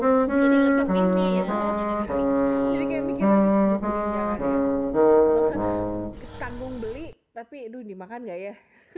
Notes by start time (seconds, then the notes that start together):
0.00 C4
0.27 C#4
0.87 F#3
1.46 G#3
2.08 C#3
3.19 G3
3.81 G#3
4.37 C#3
4.92 D#3
5.53 G#2